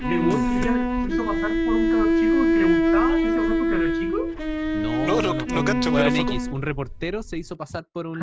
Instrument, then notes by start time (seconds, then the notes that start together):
viola
0.00 B3
1.09 E4
4.38 D#4
5.46 B3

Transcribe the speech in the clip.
El "Mm". se hizo pasar por un cabrón chico porque le gustaba, se hizo pasar por cabrón chico. No, No, no, no- no, no un cacho, pero weón fue X, como- un reportero se hizo pasar por un.